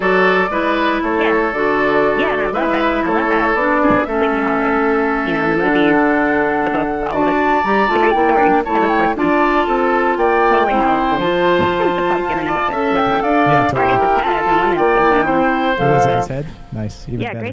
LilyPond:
<<
  \new Staff \with { instrumentName = "flute" } { \time 4/4 \tempo 4 = 118 d''2 cis''4 d''4~ | d''4 e''4 cis''4 d''4 | e''2. fis''4~ | fis''2 a''4 ais''8 a''8 |
g''4 a''8 g''8 a''2 | g''2 a''2~ | a''4. g''8 f''4 g''4 | a''4 g''2 f''4 | }
  \new Staff \with { instrumentName = "oboe" } { \time 4/4 a'4 b'4 a'2~ | a'4 b'4 a'4. gis'8 | a'1~ | a'2 d''2~ |
d''4 cis''4 d''4 a'4 | d''4 c''2.~ | c''8 d''8 e''4 d''4 c''8 ais'8 | a'4 d''4 c''2 | }
  \new Staff \with { instrumentName = "clarinet" } { \time 4/4 fis'4 e'2 fis'4~ | fis'4 e'2 d'4 | cis'2. d'4~ | d'2 fis'4 g'8 f'8 |
e'8 d'8 e'4 f'2~ | f'4 e'4 f'2~ | f'4 a'2 g'4 | f'4. e'16 d'16 e'4 a'4 | }
  \new Staff \with { instrumentName = "bassoon" } { \time 4/4 fis4 gis4 a4 d4~ | d4 gis4 a4 b4 | a2. d4~ | d2 d'4 g8 a8 |
ais4 a4 d'4 c'4 | ais4 c'4 f2 | f'4 cis'4 d'4 e'4 | f'4 ais4 c'4 f4 | }
>>